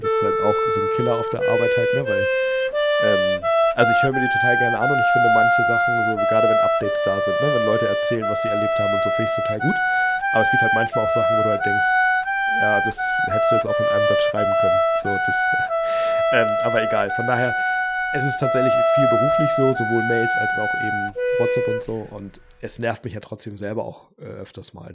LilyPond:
\new Staff \with { instrumentName = "clarinet" } { \time 4/4 \tempo 4 = 88 a'2 b'4 c''4 | d''4 e''8 f''8 g''4 f''4~ | f''4 e''4 d''2 | e''2 fis''4 g''4 |
e''4 fis''4 g''4 fis''8 e''8 | d''4 e''4 fis''4 e''4~ | e''4 fis''2 e''4~ | e''4 fis''2 b'4 | }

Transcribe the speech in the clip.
das ist halt auch so ein Killer auf der Arbeit halt, ne, weil ähm, also ich höre mir die total gerne an und ich finde manche Sachen, so gerade wenn Updates da sind, ne, wenn Leute erzählen, was sie erlebt haben und so, finde ich es total gut. Aber es gibt halt manchmal auch Sachen, wo du halt denkst, ja, das hättest du jetzt auch in einem Satz schreiben können. So, das, ähm, aber egal. Von daher, es ist tatsächlich viel beruflich so, sowohl Mails als auch eben WhatsApp und so. Und es nervt mich ja trotzdem selber auch äh, öfters mal.